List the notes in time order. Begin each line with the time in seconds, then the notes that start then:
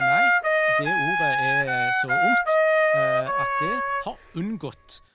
0.00 F5
0.43 D#5
0.84 G#5
1.66 F#5
2.08 F5
2.45 D#5
3.25 C#5